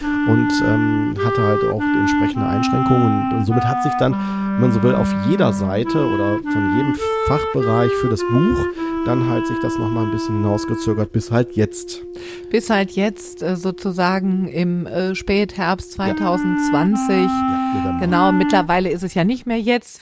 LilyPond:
\new Staff \with { instrumentName = "clarinet" } { \time 4/4 \tempo 4 = 103 d'2 g'4 d'4 | c'2 b4 g4~ | g2 e'4 d'4 | a'4 g'4 f'4 e'4~ |
e'2. f'4~ | f'1~ | f'2.~ f'8 dis'8 | d'4 c'2 d'4 | }